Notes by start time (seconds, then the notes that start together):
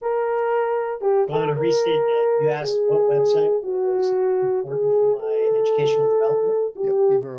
0.01 A#4
1.01 G4
1.31 A4
1.55 A#4
2.61 G#4
3.62 F#4
4.66 G#4
5.19 A4
6.75 G4